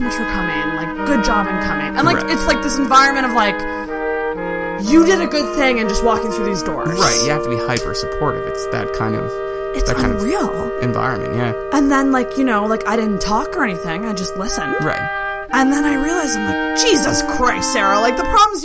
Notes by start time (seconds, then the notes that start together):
0.00 G#3 D#4 G#4 B4
0.95 G3 A#4 D#5
1.44 G#4
1.94 A#4 C#5
2.89 G#3 G#4 B4
3.85 D#3 G4 A#4
4.34 F3 G#4
4.83 G3 A#4 D#5
5.29 G#3 F4
5.81 A#3 G4
6.28 F4
6.51 D#4
6.75 A#2 F4 D5
7.73 D#3 G4 D#5
14.49 G4
15.48 D#4 A#4 G5
16.46 D#4
16.91 D4
17.41 C4 C5 A5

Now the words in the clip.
much for coming. Like, good job in coming." And like, Right. it's like this environment of like, you did a good thing and just walking through these doors. Right. You have to be hyper supportive. It's that kind of It's that kind unreal. of environment. Yeah. And then like, you know, like I didn't talk or anything. I just listened. Right. And then I realized I'm like, Jesus Christ, Sarah, like the problems